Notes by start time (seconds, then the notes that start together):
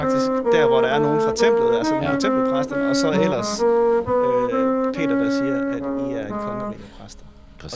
0.00 C4
0.43 A#3
0.89 A3
1.37 A#3
1.81 D#4
2.03 C#4
2.21 C4
2.69 C#4
3.11 F#3
3.36 G#3
3.57 A#3
4.05 B3
4.50 C4
4.93 C#4
5.78 C#3
6.28 G#3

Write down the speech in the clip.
faktisk der, hvor der er nogen fra templet, altså nogle Ja. af tempelpræsterne, og så ellers øh, Peter, der siger, at I er et kongerige af præster. Præcis.